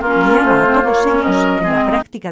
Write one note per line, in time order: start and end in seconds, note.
0.00 0.41 A#3
0.00 0.64 C#4
0.00 1.20 F4
0.00 0.43 A#4
0.42 0.82 A3
0.42 0.85 C5
0.64 0.82 C4
0.82 1.02 A#3
0.82 1.24 A#3
0.82 1.22 C#5
1.03 1.63 C#4
1.20 1.61 F#3
1.20 1.61 A#4
1.20 2.02 D#5
1.61 2.01 G#3
1.61 2.03 C4
1.61 1.83 G#4
1.85 2.03 D#4